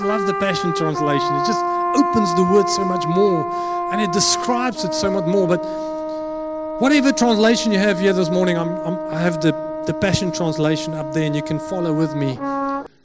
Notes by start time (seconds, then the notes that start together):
0.00 G4
0.94 F4
4.74 D#4
12.37 C#4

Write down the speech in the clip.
love the Passion Translation. It just opens the word so much more and it describes it so much more. But whatever translation you have here this morning, I'm, I'm, I have the, the Passion Translation up there and you can follow with me.